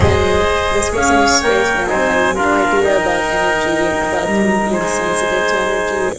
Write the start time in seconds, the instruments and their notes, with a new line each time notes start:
0.00 double bass G#3, trombone G#4, oboe C5, clarinet D#5
0.92 double bass C#4, oboe C#5, clarinet F5
1.41 double bass A#3, trombone A#4, clarinet G5
1.87 double bass C4, trombone D#4, oboe C5, clarinet G#5
2.35 double bass D4, trombone F4, oboe A#4, clarinet F5
2.83 trombone D#4, double bass D#4, clarinet G5
4.23 double bass G3, clarinet A#5
4.71 double bass G#3, oboe C5, clarinet G#5